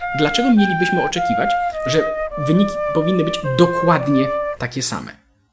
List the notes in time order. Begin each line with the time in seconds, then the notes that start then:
0.00 F5
0.56 G5
1.14 F5
1.71 D#5
2.30 D5
3.43 C5
3.98 D5